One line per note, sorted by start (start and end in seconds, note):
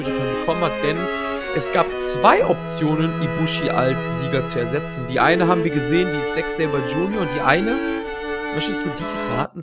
0.00 0.47 C4
0.00 0.25 C4
0.00 0.47 G#4
0.00 0.95 D#5
0.29 0.48 D#4
0.47 0.95 G#3
0.47 1.43 G#4
0.47 0.95 C5
0.95 1.44 C#4
0.95 1.90 C#5
0.95 1.38 E5
1.38 1.91 A#3
1.38 2.38 F#4
1.38 1.62 F#5
1.64 1.88 E5
1.89 2.38 B3
1.89 5.21 B4
1.89 2.36 D#5
2.38 5.22 E3
2.38 5.19 G#4
2.38 5.68 E5
5.19 5.66 A3
5.19 5.67 E4
5.19 7.09 A4
5.66 6.60 D4
5.66 7.56 D4
5.66 6.62 F#5
6.61 7.08 C4
6.61 7.09 A5
7.09 7.56 B3
7.09 7.56 B4
7.09 8.04 G5
7.56 8.02 C#4
7.56 8.03 E4
7.56 8.97 A4
8.02 8.96 D4
8.02 9.45 D4
8.02 8.98 F#5
8.97 9.45 G#3
8.97 9.45 B4
8.97 9.45 E5